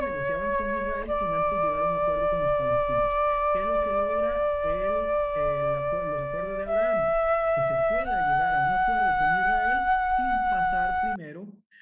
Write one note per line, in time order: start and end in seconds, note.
0.00 1.05 C#5
1.07 6.65 D5
6.65 8.04 E5
8.04 11.16 F#5